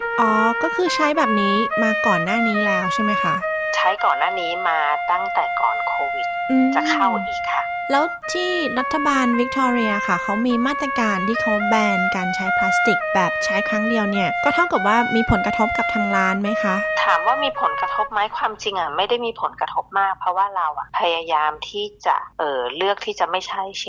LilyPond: \new Staff \with { instrumentName = "trumpet" } { \time 4/4 \tempo 4 = 106 ais'4. c''8 cis''4 dis''4 | f''8 dis''8 cis''4 dis''4 f''4~ | f''1~ | f''2~ f''8 dis''4 cis''8~ |
cis''8 c''2 cis''4. | dis''8 f''4 fis''8 f''4 dis''4~ | dis''4 f''4 fis''4 f''4~ | f''4 dis''2 cis''4 | }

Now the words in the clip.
อ๋อก็คือใช้แบบนี้มาก่อนหน้านี้แล้วใช่ไหมคะใช้ก่อนหน้านี้มาตั้งแต่ก่อนโควิดจะเข้าอีกค่ะ แล้วที่รัฐบาลวิกตอเรียค่ะ เขามีมาตรการที่เขาแบนการใช้พลาสติก แบบใช้ครั้งเดียวเนี่ย ก็เท่ากับว่ามีผลกระทบกับทางร้านไหมคะ ถามว่ามีผลกระทบไหมความจริงอะไม่ได้มีผลกระทบมาก เพราะว่าเราอะพยายามที่จะเออเลือกที่จะไม่ใช้